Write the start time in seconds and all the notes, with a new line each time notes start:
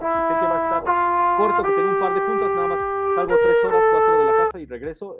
0.00 E4
0.86 F4
1.63 G4
3.29 A#4
3.69 A4